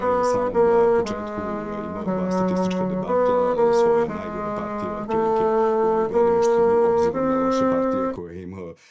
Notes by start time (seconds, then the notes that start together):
0.00 B3
0.53 A#3
1.03 G#3
2.05 F#3
3.06 B3
3.56 A#3
4.07 G#3
5.07 A3
6.12 A#3
7.12 C4